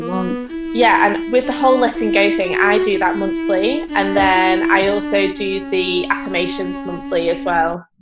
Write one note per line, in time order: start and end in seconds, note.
0.00 0.48 B3
0.49 1.42 E4
1.42 1.91 D4
1.95 2.42 E4
2.42 2.91 F#4
2.91 3.88 E4
3.88 4.34 D4
4.34 4.82 E4
4.86 5.34 D4
5.34 7.74 C#4